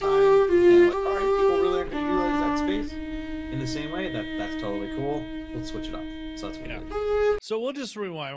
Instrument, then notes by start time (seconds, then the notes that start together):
viola
0.01 G4
0.48 F4
0.91 G4
1.92 D4
2.87 D#4
6.90 G#4